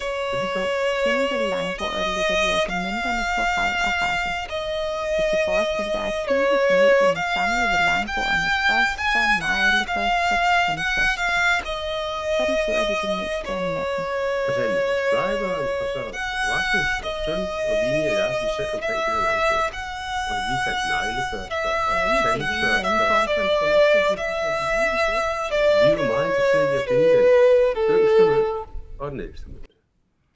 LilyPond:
\new Staff \with { instrumentName = "violin" } { \time 4/4 \tempo 4 = 67 cis''2 dis''4 f''4~ | f''4 dis''2 cis''4 | f''4 g''4 gis''8 fis''8 f''4 | fis''8 f''8 dis''2 cis''4~ |
cis''2 fis''4 dis''4~ | dis''4 e''4 fis''2 | e''4 fis''8 e''8 d''4 e''4~ | e''8 d''8 cis''4 b'4 a'4 | }